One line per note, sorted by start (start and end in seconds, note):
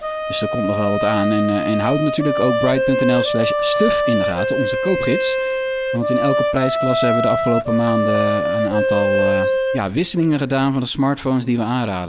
0.00 2.18 D#5
2.18 2.73 D5
2.73 3.24 C5
3.24 4.33 D5
4.34 5.98 C5
6.00 6.54 D5
6.54 7.63 E5
7.65 8.70 D5
8.70 9.79 C5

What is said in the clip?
Dus er komt nog wel wat aan. En, uh, en houd natuurlijk ook bright.nl slash stuf in de gaten, onze koopgids. Want in elke prijsklasse hebben we de afgelopen maanden een aantal ja, wisselingen gedaan van de smartphones die we aanraden.